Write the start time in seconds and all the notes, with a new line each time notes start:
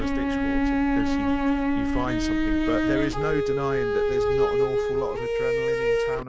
0.00 C#4
2.07 D#4
3.13 G#4
5.16 A#4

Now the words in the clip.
as ditch water because you you find something. But there is no denying that there's not an awful lot of adrenaline in town